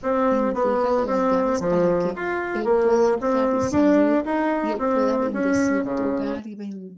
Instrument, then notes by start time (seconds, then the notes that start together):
bassoon
0.03 C4
0.53 B3
1.06 C4
1.60 F3
2.15 F4
2.64 A#3
3.21 C4
3.71 D4
4.24 D#4
4.78 C4
5.33 C#4
5.83 C#3